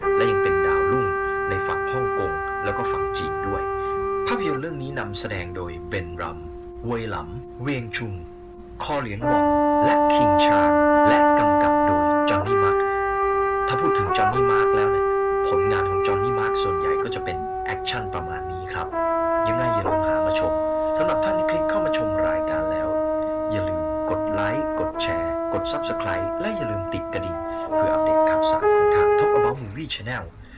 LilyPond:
\new Staff \with { instrumentName = "trombone" } { \time 4/4 \tempo 4 = 65 g'1~ | g'4 f'2.~ | f'2 d'2~ | d'4. g'4.~ g'16 fis'16 g'8~ |
g'2~ g'8 fis'4.~ | fis'8 e'4 dis'2~ dis'8~ | dis'2. e'4~ | e'2 dis'4 gis'4 | }